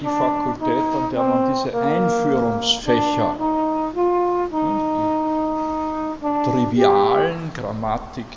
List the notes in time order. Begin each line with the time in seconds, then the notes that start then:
0.00 D4
0.57 D#4
1.12 C4
1.68 A#3
2.83 D4
3.36 D#4
3.92 F4
4.48 D#4
6.18 D4
6.74 G4